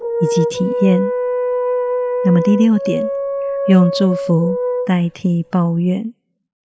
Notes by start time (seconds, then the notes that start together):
0.00 A#4
0.53 B4
2.72 C#5
4.36 B4